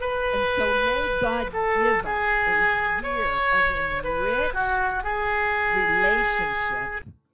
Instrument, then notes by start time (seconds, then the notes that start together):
oboe
0.00 B4
1.52 A4
2.05 G#4
3.03 C#5
4.03 B4
4.54 F#4
5.03 G#4